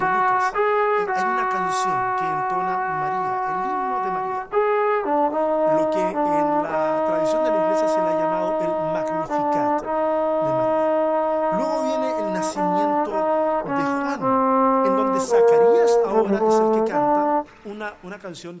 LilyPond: \new Staff \with { instrumentName = "trombone" } { \time 4/4 \tempo 4 = 110 fis'4 gis'4 fis'2~ | fis'1~ | fis'16 gis'4 d'8 dis'4. d'8.~ | d'16 dis'2.~ dis'8.~ |
dis'4 d'4 dis'2~ | dis'2. d'4 | dis'4 cis'4 c'2 | ais4. a16 g16 a4 d'4 | }